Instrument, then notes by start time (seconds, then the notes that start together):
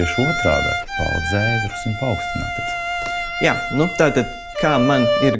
violin
0.00 F5
0.87 G5
1.70 F5
4.55 D5